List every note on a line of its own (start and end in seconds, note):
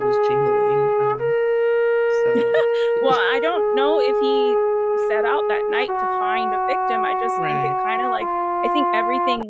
0.00 1.18 G#4
1.18 3.52 A#4
3.52 5.88 G#4
5.88 8.20 F#4
8.20 9.37 F4